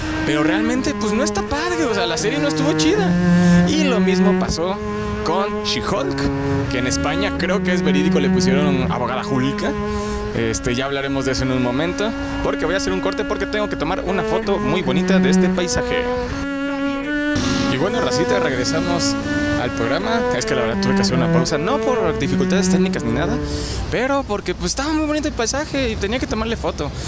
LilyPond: \new Staff \with { instrumentName = "cello" } { \time 4/4 \tempo 4 = 81 dis'4 gis4 ais4 dis4 | f4 fis4 gis2 | cis4 cis'4 fis2 | gis2 cis'2~ |
cis'2. a8 gis8 | fis4 b4 cis'4 d'8 cis'8 | b4 cis'4 d'8 cis'8 b8 a8 | g8 e8 a4 fis4 d4 | }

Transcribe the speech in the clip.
pero realmente pues no está padre, o sea, la serie no estuvo chida. Y lo mismo pasó con She-Hulk, que en España creo que es verídico, le pusieron abogada Julka. Este, ya hablaremos de eso en un momento, porque voy a hacer un corte porque tengo que tomar una foto muy bonita de este paisaje. Está bien. Y bueno, racita, regresamos al programa. Es que la verdad tuve que hacer una pausa, no por dificultades técnicas ni nada, pero porque pues estaba muy bonito el paisaje y tenía que tomarle foto.